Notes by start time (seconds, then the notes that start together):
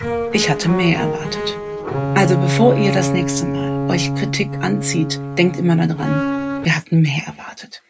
0.01 A#3
0.33 G#3
0.67 F#3
0.95 D#3
1.23 G#3
1.90 C#3
6.01 C#4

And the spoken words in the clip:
ich hatte mehr erwartet. Also bevor ihr das nächste Mal euch Kritik anzieht, denkt immer daran, wir hatten mehr erwartet.